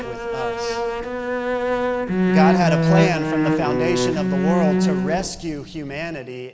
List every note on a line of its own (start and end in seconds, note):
0.00 1.03 A#3
1.03 2.07 B3
2.08 2.60 F#3
2.60 3.11 E3
3.11 3.60 D#3
3.60 4.11 B2
4.14 5.18 F#3